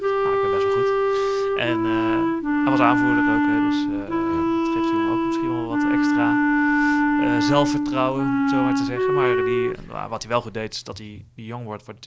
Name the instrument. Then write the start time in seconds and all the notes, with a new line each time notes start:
clarinet
0.00 G4
1.63 E4
2.41 D4
4.07 E4
5.68 D4
8.13 C#4
8.92 F#4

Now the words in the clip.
nou, ik ben best wel goed. En eh, hij was aanvoerder ook, hè, dus Ja. het geeft die jongen ook misschien wel wat extra zelfvertrouwen, om het zo maar te zeggen. Maar die, nou, wat hij wel goed deed, is dat hij die jong wordt, wordt